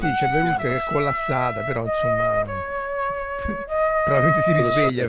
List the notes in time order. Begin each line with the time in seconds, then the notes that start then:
0.01 F#5
0.58 E5
1.84 D#5
2.46 C#5
3.67 D#5